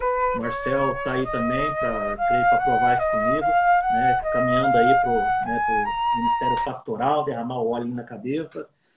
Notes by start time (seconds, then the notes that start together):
0.00 B4
0.42 C#5
1.23 D#5
2.17 F5
2.58 F#5
2.99 D#5
3.40 F5
3.81 F#5
4.22 D#5
4.62 F5
5.03 F#5
5.45 G#5
5.84 A#5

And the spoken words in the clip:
O Marcel está aí também para, creio, para provar isso comigo, né? Caminhando aí para o né, Ministério Pastoral, derramar o óleo na cabeça,